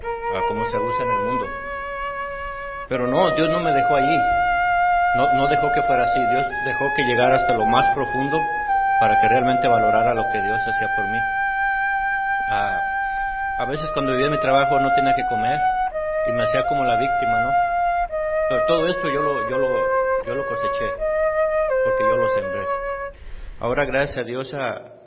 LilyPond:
\new Staff \with { instrumentName = "flute" } { \time 4/4 \tempo 4 = 83 ais'4 b'4 cis''2 | dis''4 f''2.~ | f''4 gis''4 f''8 g''8 gis''4 | g''4 f''4 g''2~ |
g''2. dis''4 | f''4 fis''4 dis''4 f''4~ | f''4 dis''4 cis''4 c''4 | cis''4 dis''4 c''4 cis''4 | }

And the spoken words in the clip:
a cómo se usa en el mundo. Pero no, Dios no me dejó allí. No, no dejó que fuera así. Dios dejó que llegara hasta lo más profundo para que realmente valorara lo que Dios hacía por mí. Ah, a veces cuando vivía mi trabajo no tenía que comer y me hacía como la víctima, ¿no? Pero todo esto yo lo, yo lo, yo lo coseché porque yo lo sembré. Ahora, gracias a Dios,